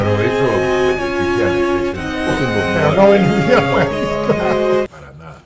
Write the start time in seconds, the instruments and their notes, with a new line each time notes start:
0.00 cello C4, viola G#4, violin D#5 G#5
0.51 viola F#4
0.97 cello C#4, viola F4, violin C#5
1.94 cello C4, viola D#4, violin D#5 F#5
2.43 viola G#4
2.93 cello C#4, violin F5
3.43 violin C#5
3.89 cello G#3, violin D#5
4.37 viola F#4, violin C5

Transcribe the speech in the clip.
Pero eso beneficia a la empresa en Nueva York. sin duda. Pero no, beneficia al país. Para nada, para nada.